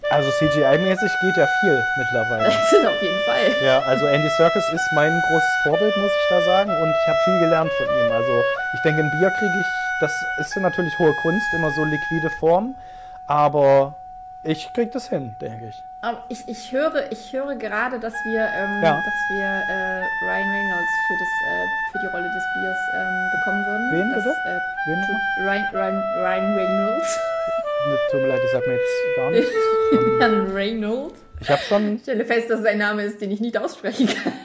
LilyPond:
\new Staff \with { instrumentName = "clarinet" } { \time 4/4 \tempo 4 = 63 d''4 fis''4. e''8 d''4 | e''4 fis''4 d''4 e''4 | cis''16 d''16 cis''8 fis''2 gis''4~ | gis''4 fis''2.~ |
fis''2. gis''4~ | gis''4 a''2 fis''4~ | fis''2 g''4 e''4~ | e''4 d''8 c''8 b'4 a'4 | }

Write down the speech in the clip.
Also CGI-mäßig geht ja viel mittlerweile. Das ist auf jeden Fall. Ja, also Andy Serkis ist mein großes Vorbild, muss ich da sagen, und ich habe viel gelernt von ihm. Also ich denke, ein Bier kriege ich, das ist natürlich hohe Kunst, immer so liquide Form, aber ich krieg das hin, denke ich. Aber ich, ich höre, ich höre gerade, dass wir, ähm, Ja. dass wir äh, Ryan Reynolds für das, äh, für die Rolle des Biers ähm, bekommen würden. Wen das, bitte? Äh, Wen nochmal? Ryan, Ryan, Ryan Reynolds. Ne, Tut mir leid, das sagt mir jetzt gar nichts. Herrn Reynolds. Ich habe schon, Ich stelle fest, dass sein Name ist, den ich nicht aussprechen kann.